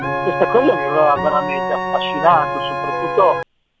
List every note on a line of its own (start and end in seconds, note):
0.00 1.15 C#3
0.00 1.14 F4
0.00 2.89 C#5
0.00 1.16 G#5
1.14 2.30 F#3
1.14 2.30 F#4
1.14 2.29 A#5
2.29 3.43 C#3
2.29 3.43 F4
2.29 3.43 G#5
2.89 3.43 B4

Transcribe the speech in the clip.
questa cosa mi aveva veramente affascinato, soprattutto